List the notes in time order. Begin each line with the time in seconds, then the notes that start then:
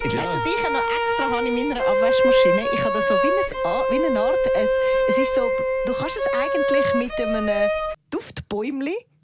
0.00 A#4
1.78 C5
2.61 C#5
3.52 C5
6.17 C#5
7.09 D#5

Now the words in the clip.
Weißt du, was ich noch extra habe in meiner Abwaschmaschine? Ich habe da so wie, ein, wie eine Art, es, es ist so, du kannst es eigentlich mit einem Duftbäumli